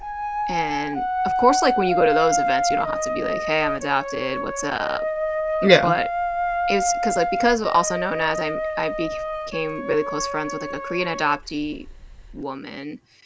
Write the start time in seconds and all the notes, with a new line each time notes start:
0.00 G#5
0.94 F#5
1.88 F5
2.83 D#5
3.79 C#5
4.76 D#5
5.67 F5
7.61 D#5
9.51 C#5